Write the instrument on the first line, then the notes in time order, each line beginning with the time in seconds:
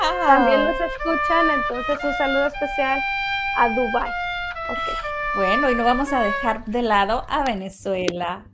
oboe
0.00 C5
0.98 D5
1.72 D#5
1.99 F5
2.53 G5
4.04 F5
4.54 E5
5.02 D5
6.05 C#5